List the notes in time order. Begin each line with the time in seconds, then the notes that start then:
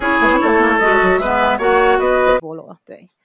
0.00 C#4 E4 G#4 C#5
0.21 B3
0.41 A3 A4
0.78 G#3 F#4 D#5
1.02 F#3
1.18 G#3 B3 B4 E5
1.58 A#3 F#4 C#5 F#5
1.98 B3 B4 D#5